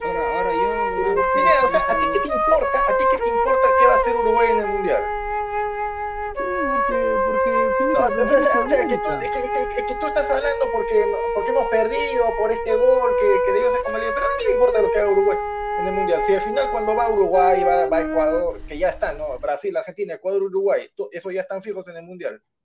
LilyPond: \new Staff \with { instrumentName = "flute" } { \time 4/4 \tempo 4 = 104 ais'2 c''4 cis''4 | dis''8 cis''8 c''8 ais'8 c''4 ais'4 | gis'2. cis''4 | c''2 cis''4 gis'4~ |
gis'2 ais'2~ | ais'2 b'2 | cis''4 b'8 ais'8 gis'2~ | gis'2 g'4 dis'4 | }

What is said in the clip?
Ahora, ahora yo nada más que... o sea, ¿a ti qué te importa? ¿A ti qué te importa qué va a hacer Uruguay en el Mundial? Sí, porque, porque tiene que... No, o sea, que, tú, que, que, que, tú, estás hablando porque, porque hemos perdido por este gol que, que debió ser como el pero ¿a qué le importa lo que haga Uruguay en el Mundial? Si al final cuando va Uruguay, va, va Ecuador, que ya está, ¿no? Brasil, Argentina, Ecuador, Uruguay, eso ya están fijos en el Mundial.